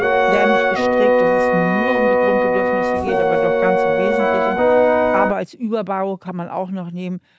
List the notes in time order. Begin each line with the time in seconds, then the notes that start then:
0.00 A#3 F#4 C#5 F#5
0.75 B3 B4 D#5
3.06 A#3 C#5 F#5
4.18 E4
4.55 B3 D#4 B4